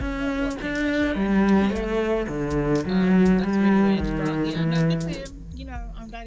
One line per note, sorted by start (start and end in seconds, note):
0.00 0.57 C#4
0.61 1.15 D4
1.15 1.69 G3
1.69 2.26 A3
2.28 2.84 D3
2.85 3.42 F#3
3.42 3.96 G3
3.96 4.53 D#3
4.56 5.12 E3